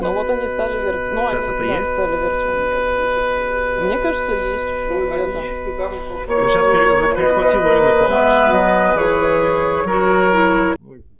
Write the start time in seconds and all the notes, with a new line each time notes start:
0.00 B3 F#4 B4 D#5
6.26 A#3 C#5
7.15 B3 B4 D#5
7.62 A#3
8.07 G#3 B3 E5
8.51 F#3 D#5
8.94 E3 G#4 C#5
9.83 F#3 F#4 A#4
10.32 E4